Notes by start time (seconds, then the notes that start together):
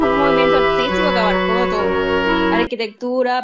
0.00 E3 G4 B4 E5
0.87 F#3 F#4 C#5
1.76 F#2 A#4
2.25 E4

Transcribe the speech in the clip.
un movimiento artístico que abarcó de todo. Arquitectura,